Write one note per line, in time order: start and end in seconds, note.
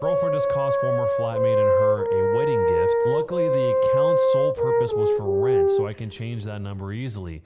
0.00 1.30 C#5
1.32 1.97 C5
1.97 3.28 A#4
3.28 4.57 C5
4.57 4.88 A#4
4.88 5.21 G#4
5.23 5.88 G4